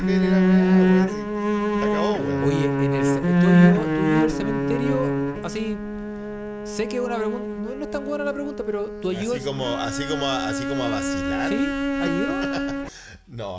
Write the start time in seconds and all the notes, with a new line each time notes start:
0.00 F#3
1.07 G#3
2.17 C#3
3.21 F3
3.75 D#3
4.30 C#3
5.35 G#3
9.63 C#4